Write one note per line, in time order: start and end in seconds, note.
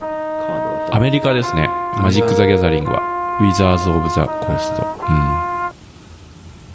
0.01 1.41 D#4
1.41 2.13 F4
2.13 2.84 A#3
2.84 4.25 F4
4.25 4.97 D#4
5.01 5.71 F4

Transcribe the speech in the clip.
カードだったうアメリカですね。マジック・ザ・ギャザリングはウィザーズ・オブ・ザ・コースト、うん